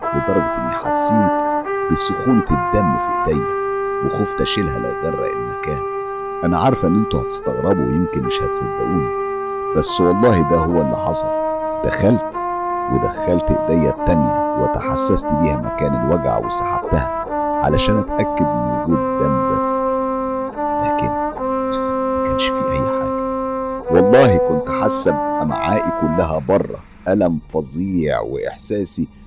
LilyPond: \new Staff \with { instrumentName = "trombone" } { \time 4/4 \tempo 4 = 73 e'4 d'4 g'4 f'4 | g'1~ | g'4 a'4 g'2 | f'4 dis'2 f'4 |
dis'4 d'4 c'8 d'8 e'4 | f'8 e'8 d'8 c'8 d'4 c'4~ | c'4 d'4 c'2~ | c'4 b4 c'8 d'8 e'4 | }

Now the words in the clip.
لدرجة إني حسيت بسخونة الدم في إيديا وخفت أشيلها لأغرق المكان. أنا عارفة إن أنتوا هتستغربوا ويمكن مش هتصدقوني بس والله ده هو اللي حصل. دخلت ودخلت إيديا التانية وتحسست بيها مكان الوجع وسحبتها علشان أتأكد من وجود الدم بس. لكن ما كانش في أي حاجة. والله كنت حاسة بأمعائي كلها بره ألم فظيع وإحساسي